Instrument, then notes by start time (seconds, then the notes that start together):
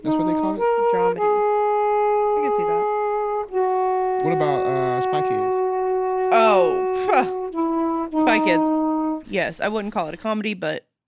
saxophone
0.00 D#4
0.57 A#4
1.14 G#4
3.48 F#4
7.49 E4
8.08 D#4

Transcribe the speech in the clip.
That's what they call it. Dramedy. I can see that. What about uh Spy Kids? Oh, Spy Kids. Yes, I wouldn't call it a comedy, but